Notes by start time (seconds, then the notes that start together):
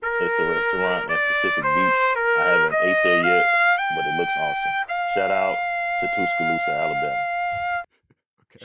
0.02 A#4
1.08 D5
1.63 C5
2.15 A#4
2.71 D#5
3.23 F5
3.77 G5
4.88 F5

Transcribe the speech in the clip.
It's a restaurant in Pacific Beach. I haven't ate there yet, but it looks awesome. Shout out to Tuscaloosa, Alabama. okay.